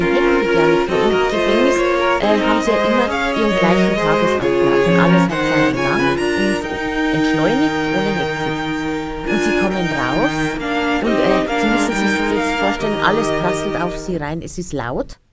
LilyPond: <<
  \new Staff \with { instrumentName = "violin" } { \time 4/4 \tempo 4 = 136 ais'2 dis''2 | cis''4 dis''2 f''8 dis''8~ | dis''2 cis''2 | fis''4 gis''4 ais''4 g''4~ |
g''1~ | g''4 gis''4 g''2 | f''4 dis''4 f''4 g''4 | f''4 dis''2. | }
  \new Staff \with { instrumentName = "violin" } { \time 4/4 f'4 ais'4 a'8 ais'8 c''4~ | c''8 ais'8 gis'8 ais'8 c''4 cis''4~ | cis''4 c''4 gis'4. ais'8 | c''4 cis''8 b'8 ais'2~ |
ais'1~ | ais'1~ | ais'4 g'4 ais'2~ | ais'1 | }
  \new Staff \with { instrumentName = "viola" } { \time 4/4 cis'4 f'4 fis'4 f'4~ | f'4 dis'4 gis'2 | ais'4 gis'8 fis'8 f'4 cis'4 | dis'4 f'2 dis'4~ |
dis'1~ | dis'4 f'4 dis'2 | d'4 dis'4 d'4 dis'4~ | dis'8 d'8 g'2. | }
  \new Staff \with { instrumentName = "cello" } { \time 4/4 ais8 c'8 cis'4 c'8 ais8 a4 | ais4 c'4 gis4 cis'4 | fis4 gis4 cis4 f4 | dis4 cis4 d'4 dis'4~ |
dis'4 dis2.~ | dis4 d'4 dis'4 dis4 | ais4 c'4 ais8 gis8 g8 gis8 | ais4 dis2. | }
>>